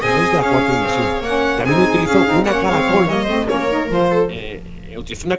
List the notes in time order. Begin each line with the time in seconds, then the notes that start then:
0.00 C4 G#4 D#5 G#5
0.40 C#4 C#5 F5
0.85 C4
1.20 A#3 C#4 F#5
1.64 C4 D#4 G#4 G#5
2.05 C#4 F5
2.26 C4 D#4
2.44 A#3 C#4 C#5 F#5
2.67 G#3 C4 F5
2.87 F3
3.07 G3 A#3 D#5
3.23 A3 C4 C5
3.46 A#3 C#4 A#4 C#5
3.69 D#4
3.89 F3 F4 C5
4.10 A4